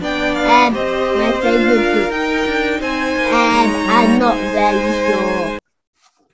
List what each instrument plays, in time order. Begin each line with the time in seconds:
0.00 cello B3, viola D4, violin D5 G5
0.34 violin F5
0.71 cello C4, viola G4, violin C5 D#5
1.41 cello D4, viola F4, violin F5
1.73 violin A#4
2.10 cello D#4, viola D#4, violin G5
2.46 cello D4
2.80 cello C4, violin C5 G#5
3.16 cello A#3
3.33 violin G5
3.49 cello G#3, violin C#5 A#5
3.84 cello G3
4.20 cello G#3, violin C5 G#5